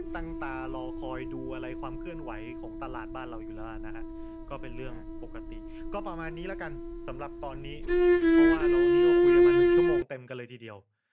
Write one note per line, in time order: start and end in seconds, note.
0.00 7.86 E4
7.88 8.21 F4
8.21 8.57 E4
8.60 10.02 F4